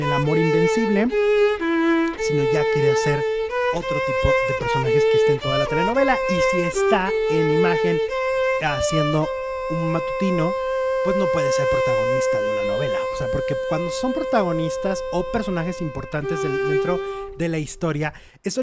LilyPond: \new Staff \with { instrumentName = "violin" } { \time 4/4 \tempo 4 = 111 b'8 a'4. gis'4 e'4 | a'2~ a'8 b'8 c''4~ | c''8 ais'8 a'4 d''8 ais'8 c''4~ | c''8 g'8 a'2 c''4 |
d''4 c''2.~ | c''1~ | c''1~ | c''2 g'2 | }